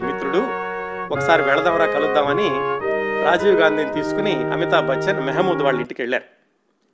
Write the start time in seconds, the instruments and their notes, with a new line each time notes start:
0.00 tuba F#3, trombone F#4, horn A#4, trumpet C#5
1.11 tuba C#3, trombone G#4, horn C#5, trumpet F5
1.65 tuba G#3, horn C5, trumpet D#5
1.97 trombone F#4
2.25 tuba C#3, trombone F4, horn G#4, trumpet C#5
2.79 tuba G3, trombone D#4, horn A#4, trumpet D#5
3.37 tuba G#3, horn G#4, trumpet B4
3.93 tuba D#3, horn G4, trumpet A#4
5.35 trombone C#4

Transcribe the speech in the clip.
మిత్రుడు ఒకసారి వెళదాంరా కలుద్దామని రాజీవ్ గాంధీని తీసుకుని అమితాబ్ బచ్చన్ మెహమూద్ వాళ్ళ ఇంటికి వెళ్ళారు.